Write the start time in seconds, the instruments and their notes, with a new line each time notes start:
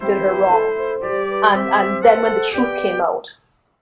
0.00 tuba C4, trombone E4, horn G4, trumpet C5
0.25 tuba B3
0.50 tuba A3, horn A4
0.76 horn C5
1.01 tuba G3, trombone G4, trumpet D5
1.28 horn B4
1.53 tuba C4, horn C5, trumpet E5
2.01 tuba B3, trombone A4, trumpet F#5
2.27 tuba A3
2.52 tuba B3, trombone G4, horn D5, trumpet G5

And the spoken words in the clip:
did her wrong. And and then when the truth came out,